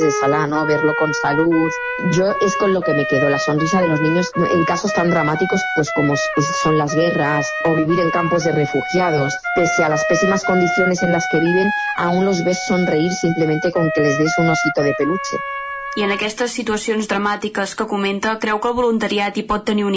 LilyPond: \new Staff \with { instrumentName = "trumpet" } { \time 4/4 \tempo 4 = 118 gis'4 ais'2 b'4~ | b'8 cis''4 dis''4. cis''8 b'8~ | b'8 cis''4 dis''8 e''8 fis''4 e''8 | dis''8 cis''4 dis''2 cis''8~ |
cis''8 fis''2 f''4 dis''8~ | dis''8 f''4 fis''4 gis''4 fis''8~ | fis''2. dis''4 | f''4 dis''8 cis''2~ cis''8 | }